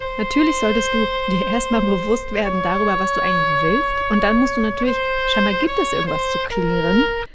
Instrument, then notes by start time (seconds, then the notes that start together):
oboe
0.00 C5
2.43 C#5
4.86 C5
5.66 C#5
6.07 C5
6.50 A#4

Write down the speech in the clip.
Natürlich solltest du dir erstmal bewusst werden darüber, was du eigentlich willst. Und dann musst du natürlich, scheinbar gibt es irgendwas zu klären,